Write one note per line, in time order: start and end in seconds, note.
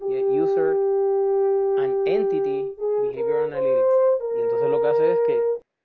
0.00 2.77 G4
2.77 3.12 G#4
3.16 3.51 A#4
3.53 4.20 C5
4.20 5.59 A#4